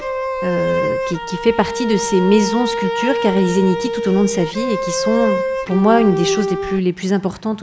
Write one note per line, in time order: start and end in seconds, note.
0.00 1.13 C5
1.13 4.53 A#4
4.53 5.67 C5
5.69 6.79 G4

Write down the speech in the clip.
euh, qui, fait partie de ces maisons sculptures qu'a réalisé Niki tout au long de sa vie et qui sont pour moi une des choses les plus, les plus importantes